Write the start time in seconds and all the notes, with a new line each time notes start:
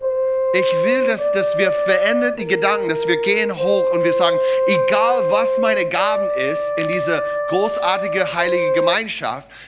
0.00 C5
1.17 D5
2.37 A#4
3.57 C5
5.95 D5
8.37 C5